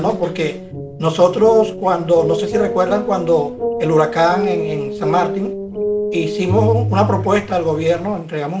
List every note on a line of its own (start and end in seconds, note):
0.00 0.71 F#3
0.71 1.43 C#3
1.44 2.15 F#3
2.15 2.51 G#3
2.51 2.86 A#3
2.86 3.58 B3
3.59 4.29 A#3
4.29 5.00 G#3
5.00 5.72 G3
5.73 6.45 G#3
6.47 7.19 G#2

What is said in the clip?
¿no? Porque nosotros cuando, no sé si recuerdan, cuando el huracán en, en San Martín, hicimos una propuesta al gobierno, entregamos